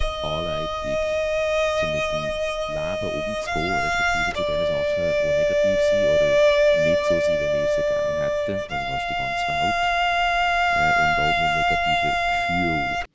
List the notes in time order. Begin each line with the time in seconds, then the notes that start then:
0.00 D#5
3.46 F5
4.34 D5
8.68 F5